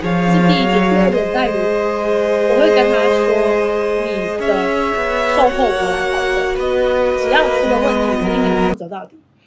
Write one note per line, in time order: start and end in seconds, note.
0.00 0.57 F3
0.00 5.45 G#4
0.00 1.10 C#5
0.00 1.13 F5
0.57 1.12 F#3
1.10 4.39 G#3
1.10 4.38 C5
1.10 4.40 D#5
4.39 4.93 C#4
4.39 6.54 C#5
4.39 5.46 E5
4.95 5.50 B3
5.46 6.59 A#3
5.46 7.67 F#4
5.46 6.55 F#5
6.54 7.14 B3
6.54 8.18 B4
6.54 8.74 D#5
7.14 7.64 A#3
7.64 8.18 G#3
7.64 8.74 B3
8.22 8.74 F#3
8.22 8.74 A#4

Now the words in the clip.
这是第一点。第二点在于。我会跟他说，你的售后我来保证，只要出了问题，我一定给你负责到底。